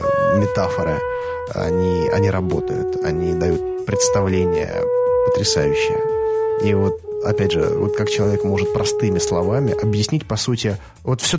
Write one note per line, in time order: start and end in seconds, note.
0.00 0.37 C#5
0.37 1.54 B4
1.56 2.34 A#4
2.35 3.88 F#4
3.88 4.27 B4
4.28 4.66 A4
4.70 5.43 B4
5.43 6.99 A4
7.03 10.12 G#4